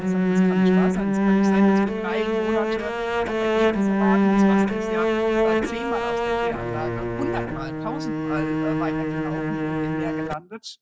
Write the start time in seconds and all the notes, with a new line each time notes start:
0.00 F#3
0.95 G3
1.87 A3
2.79 A#3
3.27 A3
3.74 G3
4.69 A3
5.65 A#3
6.53 A#2
7.49 D#3